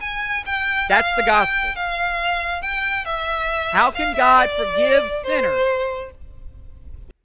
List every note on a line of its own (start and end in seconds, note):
0.00 0.43 G#5
0.45 0.89 G5
0.89 1.32 F5
1.32 1.75 G5
1.75 2.61 F5
2.61 3.05 G5
3.05 3.92 E5
3.94 4.14 F5
4.14 4.35 E5
4.37 5.23 D5
5.23 6.10 C5